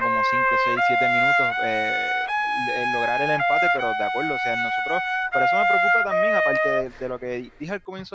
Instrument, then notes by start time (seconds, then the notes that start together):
trumpet
0.00 C5
0.76 F5
1.51 F#5
2.28 G#5
3.39 F5
3.78 F#5
5.31 F5
6.09 D#5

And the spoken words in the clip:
como 5, 6, 7 minutos eh, lograr el empate, pero de acuerdo, o sea, nosotros, por eso me preocupa también, aparte de, de lo que dije al comienzo